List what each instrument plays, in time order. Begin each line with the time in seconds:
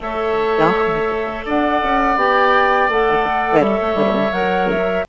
0.00 bassoon A3, clarinet A4, oboe C#5, flute E5
1.45 bassoon D4, oboe D5, flute F#5
1.82 bassoon C#4
2.16 bassoon B3, clarinet G4, flute G5
2.88 bassoon A3, clarinet A4, flute F#5
3.60 bassoon G3, oboe C#5, flute E5
3.80 bassoon A3
3.94 bassoon G3
4.32 bassoon F#3, clarinet A#4, flute F#5
4.69 flute E5